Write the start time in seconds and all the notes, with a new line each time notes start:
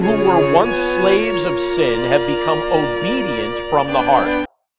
0.00 C#3 F4 G#4 C#5
0.61 B3 C#5 G#5
1.19 A#3 A#5
1.76 D5
3.86 B3 D4 G5